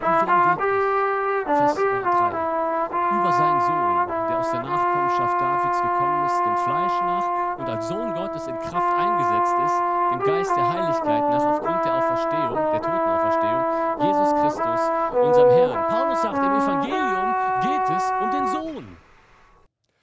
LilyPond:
\new Staff \with { instrumentName = "trombone" } { \time 4/4 \tempo 4 = 103 e'8 f'8 g'4. d'8 g'8 f'8 | e'4 f'2 e'4 | f'1~ | f'4 e'2 f'4~ |
f'4. g'8 f'8 e'8 d'4 | e'4. dis'8 e'2 | d'4 e'4 b4 e'4 | cis'4 fis'2. | }